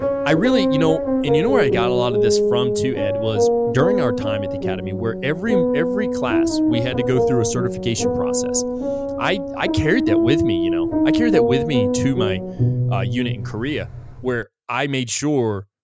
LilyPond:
\new Staff \with { instrumentName = "tuba" } { \time 4/4 \tempo 4 = 143 cis'4 c'4 cis'8 c'8 ais8 gis8 | fis4 gis2 cis'4 | ais4 b4 cis'4 fis4~ | fis4 b2 e'8 dis'8 |
cis'8 b8 ais4 fis4 b4~ | b4 cis'2 dis'4 | e'2 dis'4 ais4 | b4 fis4 b,2 | }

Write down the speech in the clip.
I really, you know, and you know where I got a lot of this from too, Ed, was during our time at the academy, where every every class we had to go through a certification process. I I carried that with me, you know, I carried that with me to my uh, unit in Korea, where I made sure